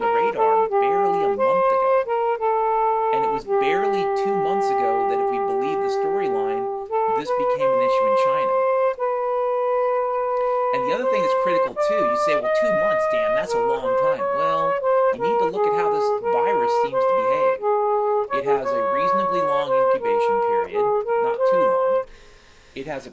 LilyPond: \new Staff \with { instrumentName = "saxophone" } { \time 4/4 \tempo 4 = 87 ais'8 a'8 g'4 c''4 ais'8 a'8~ | a'4 g'2.~ | g'2 a'8 b'8 c''4~ | c''4 b'2. |
c''4 d''4 dis''4. ais'8 | c''8 cis''4 c''8 ais'8 gis'4 ais'8~ | ais'8 c''4 gis'4 cis''16 gis'16 cis''4~ | cis''8 c''8 ais'4 gis'8 ais'8 c''4 | }